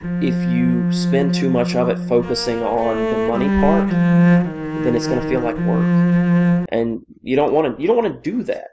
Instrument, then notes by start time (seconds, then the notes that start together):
cello
0.03 F3
2.23 A#3
2.79 A3
3.33 G3
3.89 F3
4.44 D#3
5.57 F3